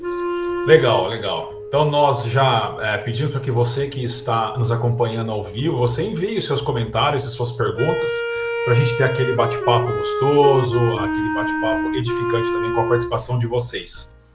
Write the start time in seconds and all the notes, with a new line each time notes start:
0.00 F4
1.06 G#4
7.76 A#4
9.37 G#4
9.60 F#4
9.85 G#4
10.40 F#4
10.69 F4
10.95 D#4
12.04 F4